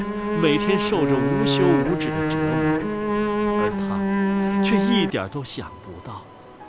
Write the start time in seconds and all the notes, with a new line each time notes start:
0.00 G#3
0.92 C#3
1.88 D#3
2.82 G#3
3.71 G3